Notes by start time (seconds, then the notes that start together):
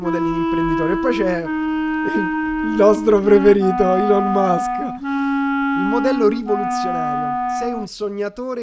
0.00 E4
1.41 D#4
3.21 C#4
3.57 B3
5.00 C#4
6.43 B3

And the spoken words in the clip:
modelli di imprenditore. E poi c'è il, il nostro preferito, Elon Musk. Il modello rivoluzionario. Sei un sognatore